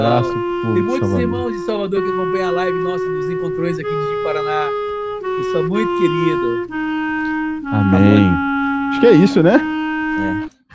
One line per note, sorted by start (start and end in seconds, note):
0.02 1.92 F4
1.92 3.80 F#4
3.80 5.21 G#4
5.21 5.68 F#4
5.71 6.66 F4
6.68 7.61 D#4
7.61 9.51 C#4
9.51 10.46 D#4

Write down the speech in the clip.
Abraço pro Tem muitos irmãos de Salvador que acompanham a live nossa dos encontrões aqui de Paraná. Eu sou muito querido. Amém. Tá Acho que é isso, né? É.